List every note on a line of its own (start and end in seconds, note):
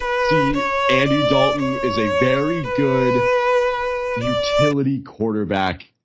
0.00 0.53 B4
0.54 1.05 C#5
1.05 1.58 D5
1.59 2.63 C#5
2.63 4.20 B4
4.20 4.73 D5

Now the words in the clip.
See, Andy Dalton is a very good utility quarterback,